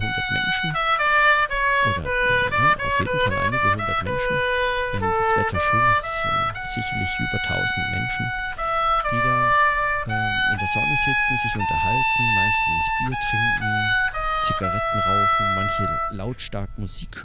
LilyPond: \new Staff \with { instrumentName = "oboe" } { \time 4/4 \tempo 4 = 119 fis''4. e''8 d''4 cis''4 | b'4 d''8 cis''8 b'8 cis''8 d''8 e''8 | b'2 a'4 d''4 | e''4 fis''2.~ |
fis''4 e''4 d''2 | fis''4 gis''2 a''4~ | a''2 gis''4 fis''4 | dis''4 e''2. | }